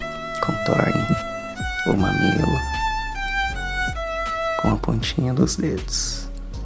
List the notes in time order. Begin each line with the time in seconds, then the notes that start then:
0.00 E5
1.55 F#5
2.00 G5
2.38 A5
3.14 G5
3.55 F#5
3.95 E5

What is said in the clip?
contorne o mamilo com a pontinha dos dedos,